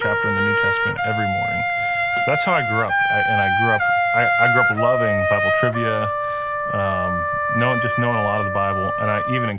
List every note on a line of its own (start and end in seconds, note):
0.00 0.95 A#4
0.96 2.87 F5
2.88 3.79 G5
3.79 4.74 F5
4.76 5.71 D#5
5.73 9.54 D5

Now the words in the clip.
a chapter in the New Testament every morning. So that's how I grew up. I, and I grew up, I, I grew up loving Bible trivia, um, knowing just knowing a lot of the Bible, and I even in